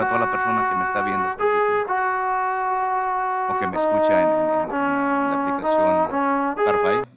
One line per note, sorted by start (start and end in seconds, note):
0.00 1.37 F#4
1.39 1.86 G#4
1.88 3.73 F#4
3.73 4.67 D#4
4.70 5.62 C#4
5.62 6.09 D#4
6.09 6.56 C#4
6.56 7.03 G#4